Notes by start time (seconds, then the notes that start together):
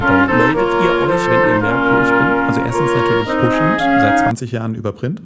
0.00 C#4 F4 A#4
0.27 C4 D#4 A4 C5
0.52 A#3 F4 A#4 C#5
1.07 F3 A4 C5
1.38 D#4
1.60 A#2 C#4 F4 A#4
2.68 A#3 F4 A#4 C#5
3.25 C4 D#4 D#5
3.51 G#4
3.78 C#4 F5
4.04 D#4